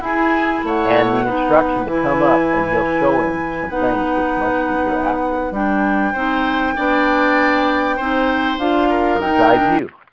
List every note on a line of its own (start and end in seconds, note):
0.00 0.61 E4
0.00 1.23 E4
0.00 0.65 G#4
0.00 0.64 G#5
0.63 1.24 A3
0.63 1.25 C#5
0.63 1.87 F#5
1.25 1.85 B3
1.25 1.87 D#4
1.25 6.12 B4
1.85 3.69 E3
1.85 3.70 E4
1.85 3.70 G#5
3.69 5.51 B3
3.69 5.53 D#4
3.69 5.53 F#5
5.51 6.12 G3
5.51 6.14 D4
5.51 8.58 G5
6.12 6.76 C4
6.12 6.76 D#4
6.12 6.73 C5
6.76 7.99 B3
6.76 7.98 D4
6.76 7.96 D5
7.96 8.57 C4
7.96 8.59 D#4
7.96 8.88 C5
8.57 9.18 D4
8.57 9.21 F4
8.57 9.20 F5
8.89 9.79 A#4
9.18 9.79 D#4
9.18 9.52 D#4
9.18 9.79 G5
9.52 9.79 D4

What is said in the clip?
and the instruction to come up and he'll show him some things which must be hereafter. Bird's eye view.